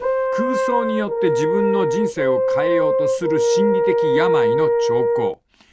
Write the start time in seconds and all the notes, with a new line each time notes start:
0.00 C5
1.07 A#4
2.16 C5
3.22 A#4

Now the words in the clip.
空想によって自分の人生を変えようとする心理的病の兆候。